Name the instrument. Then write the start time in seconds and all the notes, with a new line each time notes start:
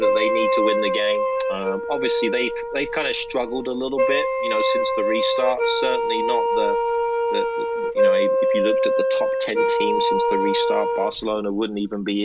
saxophone
0.00 C5
1.56 A#4
3.96 C5
5.56 A#4
7.94 C5
9.53 A#4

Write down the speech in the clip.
that they need to win the game. Um, obviously, they they've kind of struggled a little bit, you know, since the restart. Certainly not the, the you know, if you looked at the top ten teams since the restart, Barcelona wouldn't even be